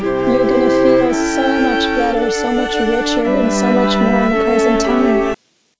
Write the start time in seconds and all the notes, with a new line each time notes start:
0.00 C3 E4 G4 C5
1.09 C#4 A4 G5
2.12 D4 F#5
3.23 G3 B4 E5
4.30 A3 C#4 A4
4.84 G4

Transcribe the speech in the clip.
you're going to feel so much better, so much richer, and so much more in the present time.